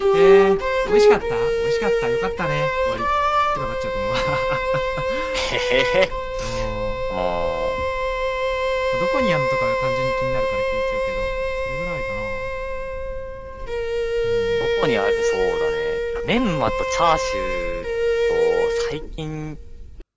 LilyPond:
\new Staff \with { instrumentName = "viola" } { \time 4/4 \tempo 4 = 101 g'4 c''8 gis'8 ais'2 | c''4 d''4 c''2~ | c''4~ c''16 b'4 c''4.~ c''16~ | c''1~ |
c''1~ | c''2. ais'4~ | ais'2.~ ais'8 c''8~ | c''2 ais'2 | }